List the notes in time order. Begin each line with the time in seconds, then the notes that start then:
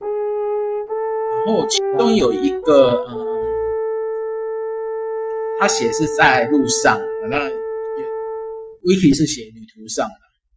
0.01 G#4
0.87 A4
1.73 G4
2.19 F#4
2.62 B4
3.11 A4